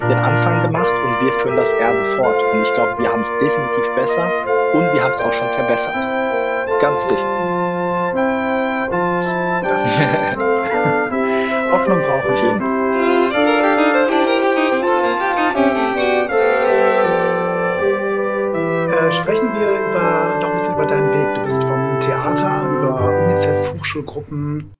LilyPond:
<<
  \new Staff \with { instrumentName = "trumpet" } { \time 4/4 \tempo 4 = 81 ais'4 d''4 e''4 f''4 | d''4. dis''8 f''4 g''4~ | g''4 a''2 g''4 | a''4 g''4 f''4 e''4 |
d''4 c''4 f''4 g''4 | a''4 g''4 f''8 e''8 d''4~ | d''4 e''8 d''8 c''2 | b'4 a'2 g'4 | }
  \new Staff \with { instrumentName = "horn" } { \time 4/4 f'4 ais'2 c''4 | ais'2 c''4 d''4 | c''1~ | c''4. b'8 a'4 g'8 c''8~ |
c''8 b'8 g'4 d''4 c''4~ | c''8 f''8 e''8 d''8 c''2~ | c''8 b'4. a'2 | g'2 fis'4 d'4 | }
  \new Staff \with { instrumentName = "trombone" } { \time 4/4 d'4 f'4 g'4 f'4~ | f'1 | e'4 f'2 e'4 | f'8 e'8 d'4 c'8 d'8 e'8. f'16 |
g'8 d'8 e'4 a'4 g'4 | f'4 g'4 a'2 | g'4. f'8 e'4 d'4~ | d'4 e'4 d'8 c'8 b4 | }
  \new Staff \with { instrumentName = "tuba" } { \time 4/4 ais,4 ais4 a8 g8 a4 | ais2 a4 ais4 | c'8 ais8 a8 g8 f4 c'4 | f4 g4 a8 b8 c'4 |
g'8 g8 c'4 d'4 e'4 | f'4 c'8 b8 a8 g8 f4 | g4 e4 a8 g8 fis4 | g4 c4 d4 g,4 | }
>>